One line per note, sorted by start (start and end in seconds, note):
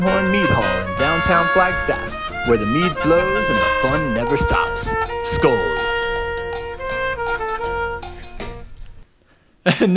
0.00 0.85 C5
0.85 2.10 C#5
2.10 2.31 D#5
2.31 2.52 F5
2.53 2.95 D#5
2.95 4.20 C5
4.20 4.84 A#4
4.85 5.06 A4
5.08 6.77 A#4
6.78 7.17 C5
7.17 7.38 A#4
7.38 7.58 A4
7.58 8.01 A#4